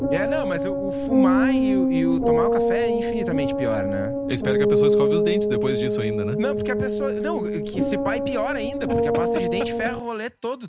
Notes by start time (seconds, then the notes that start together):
0.00 C#4
1.09 C4
2.22 A#3
3.31 C#4
4.40 G#3
7.77 C#4
8.87 A#3